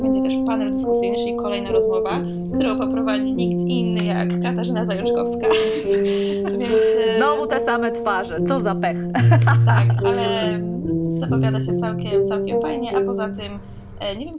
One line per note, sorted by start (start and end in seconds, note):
0.00 0.83 C4
0.83 1.66 A#3
1.68 2.09 A3
2.09 2.51 F3
2.52 3.35 C4
3.35 5.00 F3
5.00 5.41 A#3
5.41 5.82 A3
5.83 6.66 G3
6.67 7.48 A3
7.48 8.31 A#3
8.36 9.17 F3
9.17 10.00 A#2
10.00 10.41 G3
10.41 10.83 F3
10.84 11.25 E3
11.28 11.66 C3
11.66 12.08 F3
12.09 12.50 G3
12.50 12.90 A#3
12.90 13.32 G3